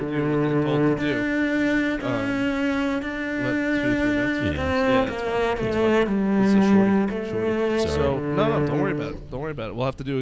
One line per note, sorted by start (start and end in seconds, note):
0.00 0.98 D3
0.98 1.99 D4
2.00 3.02 C#4
3.02 4.54 D4
4.56 5.07 C4
5.08 5.57 A#3
5.57 6.06 A3
6.06 7.08 G3
7.09 8.10 A3
8.10 9.12 D3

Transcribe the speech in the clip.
to do what they're told to do. Um, what two to three minutes? yeah Yeah, it's fine. That's Yeah. fine. This is a shorty, shorty. Sorry. So no, no, don't worry about it. Don't worry about it. We'll have to do